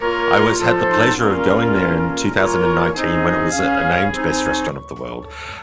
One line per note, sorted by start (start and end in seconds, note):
0.00 0.57 A#3
0.00 0.88 F4
0.00 0.58 A#4
0.00 0.59 C#5
0.59 1.18 F3
0.59 1.17 A4
0.59 1.19 C5
0.88 1.16 D#4
1.16 2.36 A#2
1.16 2.33 C#4
1.16 2.35 F4
1.16 2.37 A#4
2.35 2.95 A#3
2.35 2.94 F4
2.35 2.93 A#4
2.35 2.96 C#5
2.93 3.53 C4
2.93 3.52 D#4
2.93 4.69 G#4
2.93 3.51 D#5
3.51 4.11 C#4
3.51 4.12 C#4
3.51 4.10 F5
4.12 4.69 C4
4.12 4.69 D#4
4.12 4.69 G#5